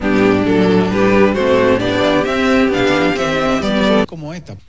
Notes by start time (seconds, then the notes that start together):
0.00 G3 B3 D4 G4
0.45 F#3 D4 A4
0.90 G3 G4 B4
1.34 A3 C4 F#4 C5
1.78 B3 D4 G4 D5
2.24 C4 E5
2.68 B3 D4 F5
3.14 C4 E5
3.61 G3 B3 D5
3.87 A4